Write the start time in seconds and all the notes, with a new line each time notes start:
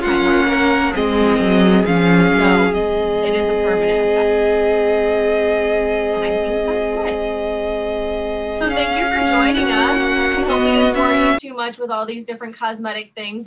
0.00 A#3 C#4 F4 F#5
0.47 A#4
0.94 G#3 C4 G#4 D#5
1.39 F#3
1.85 F3 C#4 F5
2.32 F#3
2.73 G#3 C4 D#5
8.65 C#4 F5
9.54 A#3 F#4 F#5
10.45 B3 D#5
10.94 C#4 E5